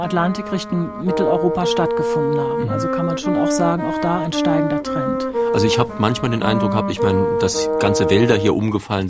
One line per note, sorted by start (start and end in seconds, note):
0.02 1.05 G#3
1.05 1.58 D#3
1.60 2.67 A#3
2.67 3.20 C4
3.22 3.75 D4
3.76 4.30 D#4
4.31 4.83 D4
4.83 5.32 C4
5.32 5.86 A#3
5.88 6.39 G#3
6.39 6.93 G3
6.97 7.50 A#3
7.52 8.55 D#3